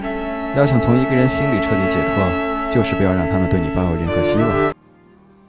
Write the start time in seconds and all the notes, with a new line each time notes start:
0.00 A3 C#4 A4 E5
4.05 D3 F4 D5
4.38 G4 E5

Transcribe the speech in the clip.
：“要想从一个人心里彻底解脱，就是不要让他们对你抱有任何希望。”